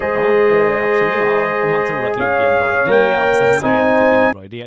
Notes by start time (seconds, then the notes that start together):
0.00 G#3 G#4 C5 D#5
2.16 C#4 C#5 F5
2.86 A#3 A#4 G5
3.61 C4 D#4 C5 G#5